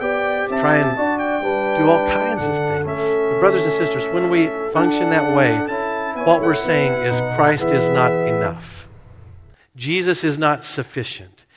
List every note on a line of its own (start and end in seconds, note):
0.00 0.47 B3
0.00 0.95 G4
0.00 0.48 D5
0.00 0.48 G5
0.49 0.96 C4
0.49 0.97 E5
0.49 1.18 A5
0.96 1.41 D4
0.96 1.42 F#4
0.96 1.42 D5
1.18 2.36 G5
1.41 2.35 G3
1.41 2.82 D4
1.41 2.37 B4
2.36 2.84 D3
2.36 6.17 A4
2.36 2.83 F#5
2.82 4.73 A3
2.82 4.71 C#4
2.82 4.74 E5
4.74 5.68 D4
4.74 5.69 D4
4.74 5.67 F#5
5.67 6.14 C#4
5.67 7.08 E4
5.67 6.14 A5
6.14 6.38 B3
6.14 6.62 C#5
6.14 6.39 G#5
6.38 6.62 A3
6.38 7.59 F#5
6.62 7.10 B3
6.62 7.33 B4
7.08 7.57 B2
7.08 7.56 D#4
7.33 7.56 A4
7.56 8.53 E3
7.56 8.53 B3
7.56 8.51 G#4
7.56 8.54 E5